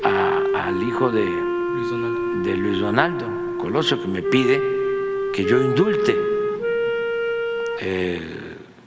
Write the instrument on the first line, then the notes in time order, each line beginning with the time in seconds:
clarinet
0.00 G4
0.62 F4
4.21 G4
5.39 G#4
6.58 A#4